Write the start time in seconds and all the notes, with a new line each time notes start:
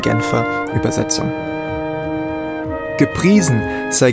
0.00 D4 F4 A#4 F5
0.67 D#4 G5
1.37 D#3
2.02 D#4
2.68 C#4 D#5
3.32 C4 G#4 G#5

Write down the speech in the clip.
Genfer Übersetzung. Gepriesen sei